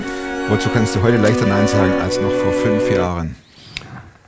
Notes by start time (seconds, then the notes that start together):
0.00 A#3 C#4 F#4 F#5
1.04 B3 D5
1.55 C#4
2.03 B2 D4 B4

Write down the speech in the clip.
Wozu kannst du heute leichter Nein sagen als noch vor fünf Jahren?